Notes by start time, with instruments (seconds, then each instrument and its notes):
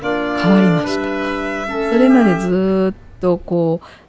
0.00 tuba A#3, clarinet D4, oboe F4, violin D5
0.42 tuba A3
0.83 tuba G3, oboe B4, violin E5
1.65 tuba A3, clarinet C#4, oboe A4
2.08 oboe G4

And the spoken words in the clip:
変わりました。それまでずっとこ